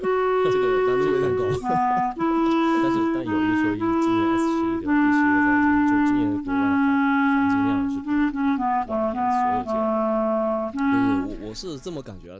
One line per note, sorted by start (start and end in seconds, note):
0.00 1.59 F#4
1.59 2.13 B3
2.16 3.23 E4
3.23 3.76 D#4
3.77 4.82 E4
4.82 6.43 D4
6.43 8.04 C#4
8.04 8.31 D4
8.32 8.57 C#4
8.57 8.84 B3
8.87 9.13 A3
9.13 9.64 B3
9.64 10.71 A3
10.73 11.26 C#4